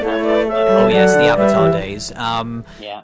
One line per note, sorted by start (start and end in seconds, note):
0.00 0.66 A3
0.00 0.46 E4
0.00 0.24 A4
0.00 0.23 C#5
0.23 0.47 B4
0.23 0.45 D5
0.46 1.34 A4
0.46 0.91 C#5
0.46 0.91 E5
0.68 0.90 G3
0.91 1.13 F#3
0.91 1.55 D5
0.91 1.36 F#5
1.13 1.35 D3
1.35 1.57 G3
1.35 1.55 B4
1.35 1.80 E5
1.55 1.80 E3
1.55 1.77 G4
1.55 1.66 C#5
1.70 1.81 B4